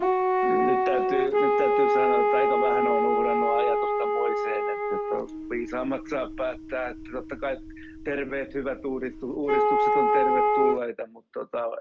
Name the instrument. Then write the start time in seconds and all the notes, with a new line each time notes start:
saxophone
0.00 F#4
1.30 G#4
5.21 D#4
9.45 G#4